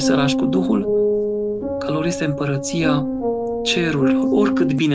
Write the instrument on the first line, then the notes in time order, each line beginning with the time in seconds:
tuba
0.00 C4
0.80 G#3
1.61 C#4
2.83 C4
3.20 A#3
3.99 C4